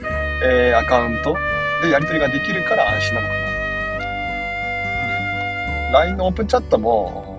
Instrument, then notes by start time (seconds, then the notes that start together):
trumpet
0.03 D#5
1.33 D5
2.00 D#5
3.98 F5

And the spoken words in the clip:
えー、アカウントでやり取りができるから安心なのかな。LINE のオープンチャットも、